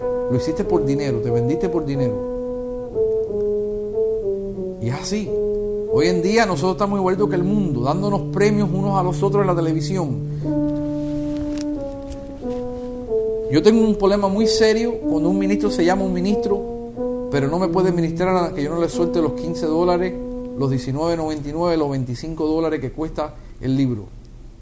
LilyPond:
\new Staff \with { instrumentName = "tuba" } { \time 4/4 \tempo 4 = 92 b4 gis4 ais4 b4~ | b8 a8 gis4 a8 g8 fis4 | gis4 a4 cis4 d4~ | d1 |
d'2 cis'4 b4 | a4 gis4 a4 d'4 | b4 ais4 b4 e4 | fis4 b2. | }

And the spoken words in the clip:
Lo hiciste por dinero, te vendiste por dinero. Y es así. Hoy en día nosotros estamos igualitos que el mundo, dándonos premios unos a los otros en la televisión. Yo tengo un problema muy serio cuando un ministro se llama un ministro, pero no me puede ministrar a que yo no le suelte los 15 dólares los 19.99, los 25 dólares que cuesta el libro.